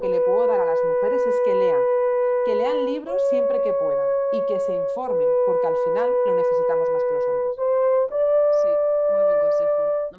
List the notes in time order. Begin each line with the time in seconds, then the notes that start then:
0.00 B4
3.05 C#5
5.04 B4
7.57 C5
8.10 D5